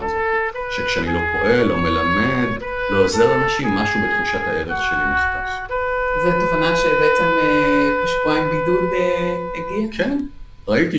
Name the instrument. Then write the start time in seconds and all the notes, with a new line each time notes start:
oboe
0.00 A4
0.54 B4
1.05 G#4
1.56 C#5
2.60 B4
3.12 A4
3.62 G#4
4.68 F#4
5.69 B4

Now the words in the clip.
הזאת, שכשאני לא פועל, לא מלמד, לא עוזר לאנשים, משהו בתחושת הערך שלי נחתך. זו תובנה שבעצם אה, בשבועיים בידוד אה, הגיעה? כן, ראיתי